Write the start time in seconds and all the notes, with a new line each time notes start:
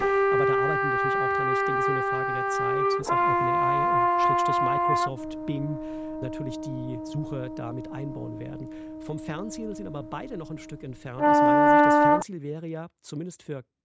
0.00 G4
3.07 F4
5.09 D#4
11.19 D4